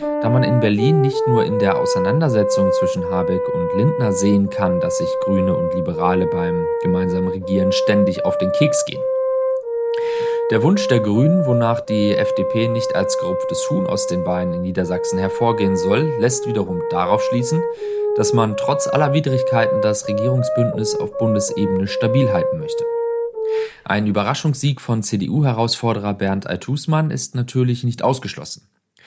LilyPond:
\new Staff \with { instrumentName = "horn" } { \time 4/4 \tempo 4 = 81 d'4 g'8 a'8 b'4 c''4 | b'2 c''2 | ais'2 c''4 d''4 | c''4 ais'4. c''8 d''4 |
c''1 | ais'2 gis'8 ais'8 c''8 ais'8 | gis'4 cis''4 c''4 cis''8 dis''8 | gis'8 cis''8 ais'8 c''4 ais'4 a'8 | }